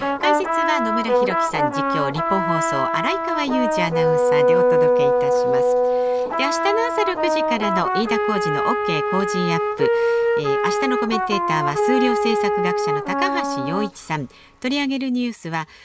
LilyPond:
\new Staff \with { instrumentName = "trombone" } { \time 4/4 \tempo 4 = 138 cis'8 d'8 e'4. b8 e'8 d'8 | cis'4 e'2. | dis'4 b2.~ | b2~ b8 e'4.~ |
e'8 dis'4 e'8 fis'8 gis'4.~ | gis'2~ gis'8 ais'4. | gis'4. fis'8 f'4 gis'4~ | gis'2 cis'2 | }